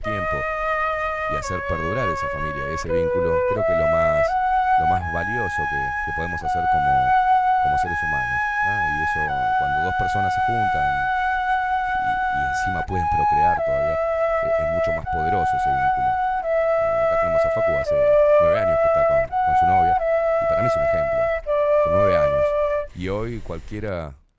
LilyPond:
\new Staff \with { instrumentName = "flute" } { \time 4/4 \tempo 4 = 84 dis''2 cis''2 | b'4 e''4 fis''4 gis''4~ | gis''4 fis''2 gis''4~ | gis''4 fis''2.~ |
fis''2 gis''4 e''4~ | e''4 fis''2 e''4~ | e''4 d''4 e''4 fis''4 | e''2 d''2 | }